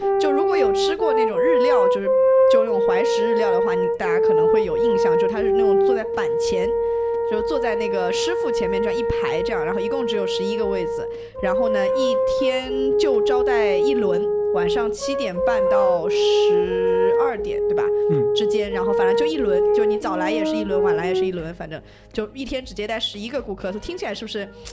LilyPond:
\new Staff \with { instrumentName = "horn" } { \time 4/4 \tempo 4 = 90 g'4. a'8 b'4 c''4 | ais'2 a'4 ais'4 | g'4 ais'2.~ | ais'1~ |
ais'4 c''2 gis'4~ | gis'2~ gis'8 cis''8 c''4 | gis'4 ais'4 gis'2 | ais'4 gis'4 dis'4 gis'8 fis'8 | }